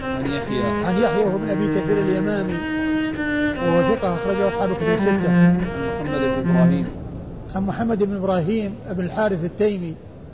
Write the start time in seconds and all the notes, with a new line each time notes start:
0.00 C4
0.27 A#3
0.46 G#3
0.86 A#3
1.25 D#3
2.51 D#4
3.16 D4
3.55 C4
3.97 A#3
4.80 A3
4.98 G3
5.18 F3
5.64 A#3
6.06 C4
6.43 F3